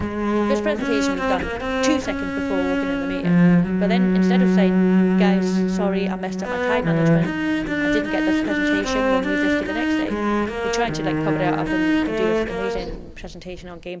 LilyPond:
\new Staff \with { instrumentName = "cello" } { \time 4/4 \tempo 4 = 149 gis2 cis'4 c'8 ais8 | c'4 cis'2. | f4 fis2.~ | fis1 |
b4 e4 dis'4 d'4 | dis'4 d'4 c'4 d'4 | dis'4 gis4 ais4 dis4~ | dis4 dis'4 a4 ais4 | }